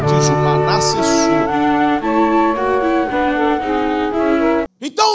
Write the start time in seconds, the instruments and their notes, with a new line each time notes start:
0.00 double bass D3, viola F#4, saxophone A4, flute D5
0.95 double bass C#4, viola E4, flute E5
1.46 double bass D4, viola D4, flute F#5
2.00 double bass A3, viola E4, saxophone C#5, flute A5
2.53 double bass A#3, viola F#4, flute F#5
2.81 viola E4
3.09 double bass B3, viola D4, saxophone B4
3.34 saxophone A4
3.60 double bass C4, viola D#4, saxophone G#4
4.11 viola E4, flute E5
4.18 double bass C#4
4.38 saxophone A#4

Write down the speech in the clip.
diz: o maná cessou. Então